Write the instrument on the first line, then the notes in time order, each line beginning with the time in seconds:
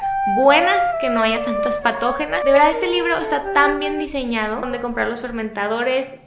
flute
0.00 G5
0.47 F5
0.92 E5
1.35 D5
1.81 C#5
2.29 D5
2.71 A#4
3.18 A4
3.42 G4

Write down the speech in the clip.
buenas, que no haya tantas patógenas. De verdad este libro está tan bien diseñado, donde comprar los fermentadores,